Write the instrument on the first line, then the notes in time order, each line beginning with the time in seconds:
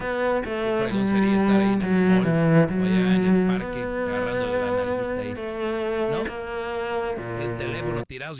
cello
0.00 B3
0.45 A3
0.90 G3
1.82 F#3
2.23 E3
2.69 F#3
3.58 B3
5.35 A3
6.27 A#3
7.17 A#2